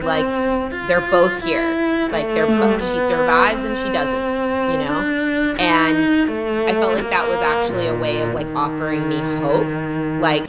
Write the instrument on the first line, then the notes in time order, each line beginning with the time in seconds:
cello
0.01 C4
0.71 F4
1.40 E4
2.10 A3
2.79 B3
3.49 C4
4.86 D4
5.58 D#4
6.27 A3
7.01 A#3
7.69 A#2
8.36 D#3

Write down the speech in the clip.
like they're both here. Like they're mm. she survives and she doesn't. You know, and I felt like that was actually a way of like offering me hope. Like,